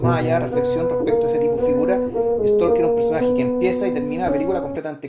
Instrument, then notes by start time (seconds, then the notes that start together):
tuba
0.01 B2
0.51 B3
1.07 A#3
1.58 B3
2.14 A#3
2.37 G#3
2.67 A#3
3.18 B3
4.26 C#4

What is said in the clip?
más allá de reflexión respecto a ese tipo de figura. Y Stalker es un personaje que empieza y termina la película completamente